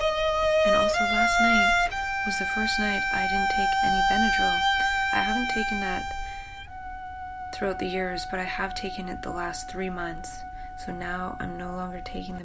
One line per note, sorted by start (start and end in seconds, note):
0.00 0.93 D#5
0.93 1.88 F5
1.90 6.67 G5
6.67 12.38 F#5